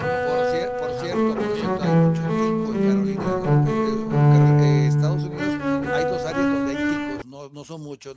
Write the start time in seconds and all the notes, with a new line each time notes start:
0.00 B3
1.13 A3
1.39 G#3
1.63 F#3
1.83 E3
2.28 A3
2.73 G3
3.23 F#3
3.45 D3
3.66 A3
4.11 D3
5.38 D4
5.60 C#4
5.84 B3
6.30 C#4
6.73 D4